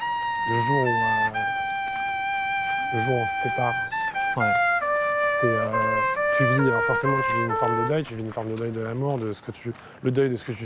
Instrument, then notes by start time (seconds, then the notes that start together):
trumpet
0.00 A#5
0.85 A5
1.33 G5
3.90 A5
4.14 G5
4.39 F5
4.81 D5
5.72 C5
6.15 D5
6.58 A#4
7.04 C5
7.49 A4